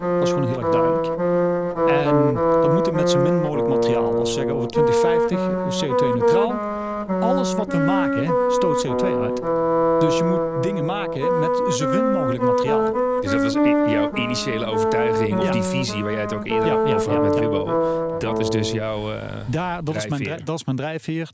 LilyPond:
\new Staff \with { instrumentName = "bassoon" } { \time 4/4 \tempo 4 = 102 f4 e4 f4 e8 d8 | e4 f4 ais,2 | ais4 fis4 b8 ais8 gis4 | fis4 cis'4 b4 b,4 |
e2. b4 | c'4 b8 a8 b8 cis'8 d'4 | gis4 a4 fis4 gis4 | a4 d4 e4 a,4 | }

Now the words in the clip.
Dat is gewoon heel erg duidelijk. En dat moet met zo min mogelijk materiaal. Als we zeggen over 2050 CO2-neutraal. Alles wat we maken stoot CO2 uit. Dus je moet dingen maken met zo min mogelijk materiaal. Dus dat was jouw initiële overtuiging of die visie waar jij het ook eerder over had met Wibbo. Dat is dus jouw uh, Daar, dat, is mijn, dat is mijn drijfveer.